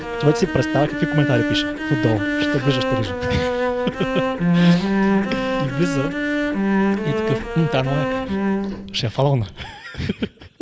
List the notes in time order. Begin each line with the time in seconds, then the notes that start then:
0.00 A#3
0.45 D#4
0.89 D4
1.77 D#4
2.17 D4
2.60 C4
3.06 B3
3.94 C4
4.39 F3
4.80 G3
5.25 C4
5.69 C#4
6.11 D4
6.54 G3
6.97 A3
7.42 A#3
7.84 C4
8.27 G3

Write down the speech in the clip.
той вече си представя какви коментари пише отдолу. Ще ближа, ще лижа. и влиза и е такъв, м, тая е много яка. Ще я фалона.